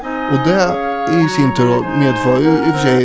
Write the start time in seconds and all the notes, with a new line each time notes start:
0.00 C4 D#4 D#5 G#5
0.59 C#4 G#4 C#5 F5
1.20 F#3 F#4 A#5
1.52 F4
1.79 G#3 D#4 C5 G#5
2.40 A#3 C#4 A#4 F#5
2.72 C4 D#4